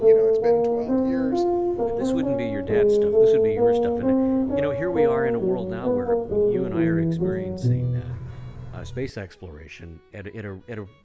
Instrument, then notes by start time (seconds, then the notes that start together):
tuba
0.00 A3
0.41 A#3
0.88 C4
1.31 F4
1.78 A#3
2.00 C4
2.22 C#4
2.68 G#3
3.12 A3
3.56 A#3
4.02 C4
4.49 C#4
4.95 A#3
5.40 F#3
5.83 B3
6.05 A#3
6.30 G#3
6.51 F#3
6.73 E3
7.19 F#3
7.62 B2